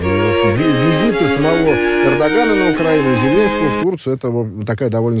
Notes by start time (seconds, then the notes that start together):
0.00 A#3 F4 A#4 C#5
0.56 C4 D#4 G#4 D#5
1.09 C#4 F5
1.40 D#4 F#5
1.64 D4 F4 A#4 G#5
2.20 D#4 F#5
2.76 C4 C5 G#5
3.32 G#3